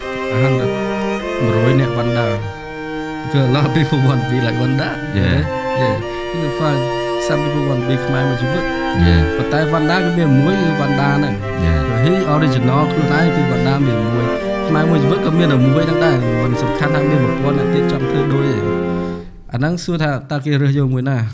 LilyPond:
<<
  \new Staff \with { instrumentName = "violin" } { \time 4/4 \tempo 4 = 100 dis''2. d''4 | g''1~ | g''4 a''4 ais''2~ | ais''4 g''2. |
fis''4 g''2 e''4~ | e''4 f''2 d''4~ | d''4 dis''4 d''4 c''8 ais'8 | c''4 gis'4 g'8 f'4. | }
  \new Staff \with { instrumentName = "violin" } { \time 4/4 c''4 ais'4 c''4 ais'4~ | ais'1~ | ais'4 c''4 d''2~ | d''2 c''8 ais'8 a'4~ |
a'4 b'2 g'4~ | g'4 a'2 f'4 | g'2 f'4 g'4~ | g'4. f'8 e'4 c'4 | }
  \new Staff \with { instrumentName = "viola" } { \time 4/4 g'2 f'2 | dis'1~ | dis'2 f'2~ | f'2 e'2 |
d'2. c'4~ | c'2. d'8 c'8 | ais4. c'8 d'8 f'8 dis'8 d'8 | c'2 ais8 gis4. | }
  \new Staff \with { instrumentName = "cello" } { \time 4/4 c'4 g4 a4 ais4 | dis2. dis'4 | d'4 c'4 ais2~ | ais4 b4 c'4 cis'4 |
d'4 g2 c'4 | c4 f2 ais8 a8 | g4. a8 ais4 dis4 | e4 f4 c4 f,4 | }
>>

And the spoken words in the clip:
100 100អ្នក Vanda because a lot of people want to be like Vanda Yeah. yeah you could find some people want to be ខ្មែរមួយជីវិត yeah ប៉ុន្តែ Vanda គឺមានមួយគឺ Vanda ហ្នឹង Yeah. គឺ he original ខ្លួនឯងគឺ Vanda មានមួយ ខ្មែរមួយជីវិតក៏មានតែមួយហ្នឹងដែរមិនសំខាន់ថាមាន1000អ្នកទៀតចង់ធ្វើដូចទេ អាហ្នឹងសួរថាតើគេរើសយកមួយណា